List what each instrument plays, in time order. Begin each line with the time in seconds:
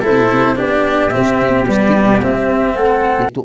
0.00 tuba A3, cello E4, trumpet A4, flute C5
0.55 tuba B3, cello D4, trumpet G4, flute D5
1.09 cello C4, tuba C4, flute E5
1.65 cello G3, tuba B3, flute D5
2.21 tuba C4, cello C4, flute E5
2.75 tuba A3, trumpet A4, flute F#5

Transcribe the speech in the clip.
izin gusti-gustina itu